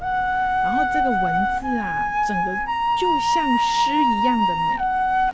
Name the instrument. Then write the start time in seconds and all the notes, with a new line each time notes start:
flute
0.00 F#5
1.62 G#5
2.66 A#5
4.77 F#5